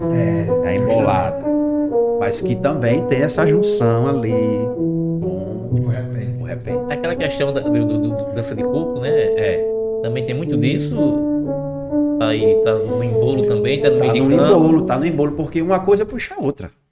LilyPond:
\new Staff \with { instrumentName = "tuba" } { \time 4/4 \tempo 4 = 126 e4 b4 cis'4 d'4 | ais4 fis4 b4 gis4 | ais4 b4 e4 fis4 | b,2 b4 cis'4 |
d'4 cis'4 b4 a4~ | a2 d4 d'4 | cis'4 d'4 a4 b8 a8 | gis4 a4 b4 fis4 | }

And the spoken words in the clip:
É. É a embolada. Mas que também tem essa junção ali com De repente. o repente. Aquela questão da, do, do- do- dança de coco, né? É. Também tem muito disso. Tá aí, tá no embolo também, tá no Tá meio no de campo. embolo, tá no embolo, porque uma coisa puxa a outra.